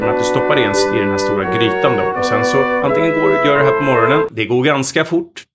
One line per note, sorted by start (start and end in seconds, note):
0.00 0.71 B3
0.00 1.42 D4
0.00 0.70 F#4
0.00 1.41 B4
0.70 1.43 G3
0.70 1.42 B4
1.41 2.14 F#3
1.41 2.83 F#4
1.41 2.16 A#4
1.41 2.13 C#5
2.14 2.85 B3
2.14 3.57 B4
2.14 2.86 D5
2.83 3.56 G#3
2.83 4.26 E4
2.83 3.54 E5
3.54 4.28 A3
3.54 4.28 A4
3.54 4.25 C5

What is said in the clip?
Men att du stoppar det i den här stora grytan då. Och sen så antingen går, gör det här på morgonen. Det går ganska fort.